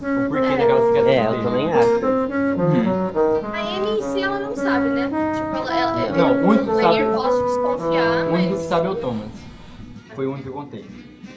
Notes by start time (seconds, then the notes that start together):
0.00 C#4
0.32 C4
0.58 A#3
1.16 G#3
1.71 A#3
2.01 C4
2.28 C#4
2.56 F3
2.83 F#3
3.13 D#3
3.41 G#3
3.97 C#3
4.55 C#4
5.10 D#4
5.68 E4
6.08 C#4
6.66 A3
7.20 B3
7.78 E3